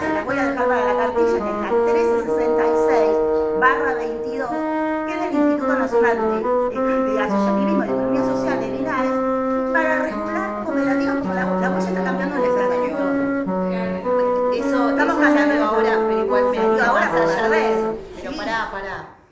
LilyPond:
\new Staff \with { instrumentName = "bassoon" } { \time 4/4 \tempo 4 = 107 dis'8 cis'8 b4 ais8 gis8 ais4 | dis1 | dis'4. d'8 c'8 ais8 a8 b8 | c'4 g4 c2 |
c'2 gis4 cis'4 | fis2 b4 cis'4 | fis4 b4 cis'4 d'4 | a4 b8 a8 gis8 e8 a4 | }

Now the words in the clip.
se las voy a dejar para la cartilla, que es la 1366 barra 22, que es del Instituto Nacional de, de Asociativismo y Economía Social de INAES, para regular cooperativas como la, la huella está cambiando el estatuto. Eso, Estamos eso cambiando salió ahora, pero igualmente, ahora más allá de eso. Pero Sí. pará, pará.